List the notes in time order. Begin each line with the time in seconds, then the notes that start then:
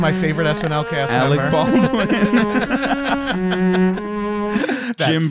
0.00 F#3
0.33 G#3
0.67 A#3
1.32 C4
1.98 G#3
2.65 C#4
3.32 F#3
3.94 G#3